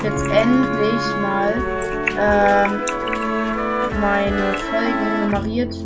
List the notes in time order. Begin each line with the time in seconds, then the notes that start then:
0.00 C#3 F4 C#5
0.07 G#3
1.44 F#3 A3 F#4
2.13 G#3 B3 B4
2.49 E4
2.89 C#5
3.04 A3
3.20 A3
3.54 B3 D5
3.90 C#4 A4 E5
4.24 B3 D4 G#4
4.59 C#4 E4 A4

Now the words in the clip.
jetzt endlich mal ähm, meine Folgen nummeriert